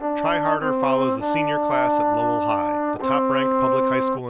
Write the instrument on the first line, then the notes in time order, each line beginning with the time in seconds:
trombone
0.00 D4
0.60 C4
1.19 D4
3.00 C4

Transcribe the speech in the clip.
Try Harder follows a senior class at Lowell High, the top ranked public high school